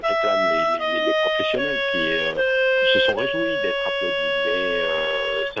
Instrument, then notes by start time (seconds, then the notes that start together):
clarinet
0.02 E5
0.79 D#5
1.56 C#5
2.35 C5
3.16 C#5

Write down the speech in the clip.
réclament les, professionnels qui euh, se sont réjouis d'être applaudis, mais euh, ça